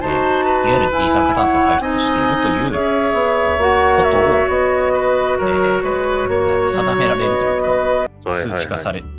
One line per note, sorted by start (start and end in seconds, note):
0.00 0.91 D#4
0.00 0.91 F#4
0.00 0.45 C5
0.00 0.90 A5
0.45 1.34 B4
0.91 1.80 E4
0.91 1.79 E4
0.91 1.37 G#5
1.36 1.81 C#5
1.36 1.80 F#5
1.79 2.69 C4
1.79 2.69 D#4
1.79 2.71 D#5
1.79 2.69 G#5
2.71 3.13 C#4
2.71 3.59 G#4
2.71 4.93 C#5
2.71 3.62 E5
3.13 3.57 B3
3.57 4.47 A#3
3.57 8.07 F#4
3.57 4.03 F#5
4.03 4.48 E5
4.48 5.37 B3
4.48 5.38 D#5
4.93 5.37 B4
5.38 5.83 F#3
5.38 5.82 A#4
5.38 7.19 C#5
5.83 6.27 G#3
5.83 6.28 B4
6.28 6.72 A#3
6.28 7.62 C#5
6.72 7.17 F#3
7.19 8.07 B3
7.19 8.07 D#5
7.62 8.07 B4